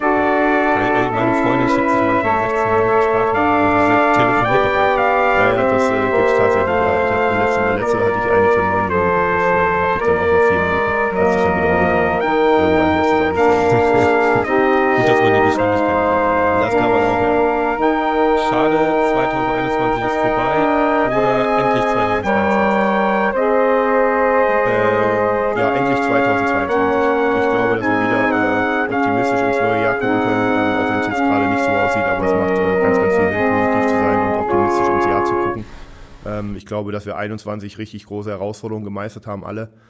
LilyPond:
<<
  \new Staff \with { instrumentName = "trumpet" } { \time 4/4 \tempo 4 = 54 d''4 e''2 f''4 | g''8 f''8 e''4 f''4 d''4 | c''4 d''4 dis''4 g''4 | f''4 dis''4 f''2 |
g''2. gis''4 | g''4 dis''2 f''4 | fis''4 gis''8 fis''8 f''4 fis''4 | f''4 dis''2 cis''4 | }
  \new Staff \with { instrumentName = "flute" } { \time 4/4 a'4. b'8 cis''4 d''4~ | d''4 c''2 ais'4 | a'4 ais'2.~ | ais'8 gis'8 g'4 c''4 ais'4~ |
ais'2 dis''2 | cis''4 c''2 cis''4~ | cis''4 gis'2.~ | gis'4 ais'4 gis'2 | }
  \new Staff \with { instrumentName = "saxophone" } { \time 4/4 fis'4 e'4 a'2 | g'2 f'2~ | f'2 ais4 dis'4 | d'4 dis'2 d'4 |
dis'2 ais'4 gis'4 | ais'4 gis'2. | cis'4 dis'4 cis'4 dis'4 | cis'4. c'16 ais16 c'4 f'4 | }
  \new Staff \with { instrumentName = "bassoon" } { \time 4/4 d'4 cis'4 a4 d'4 | b4 c'8 ais8 a4 ais4 | f4 ais8 gis8 fis8 f8 dis4 | ais4 c'8 ais8 gis4 ais4 |
dis2 dis'8 d'8 c'4 | g4 c'4 gis4 cis'4 | ais4 c'4 cis'4 c'4 | cis'4 fis4 gis4 cis4 | }
>>